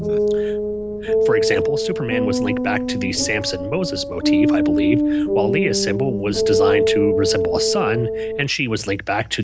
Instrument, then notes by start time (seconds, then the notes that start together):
tuba
0.00 G#3
1.05 A3
2.09 B3
3.17 C#4
4.21 D4
5.26 G3
6.33 A3